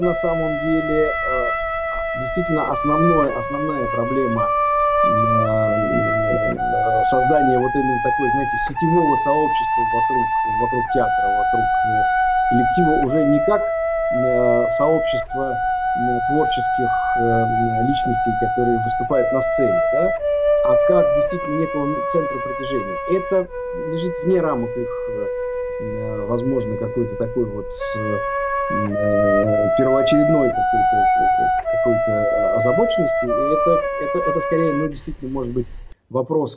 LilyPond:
\new Staff \with { instrumentName = "flute" } { \time 4/4 \tempo 4 = 55 e''2~ e''8 d''8 cis''4 | d''4 e''4 fis''4 gis''4 | a''2 fis''2 | e''2 fis''2~ |
fis''4. e''4 d''4 cis''8~ | cis''4. b'2~ b'8~ | b'4. cis''4 dis''8 e''4 | fis''4 e''4. d''8 cis''4 | }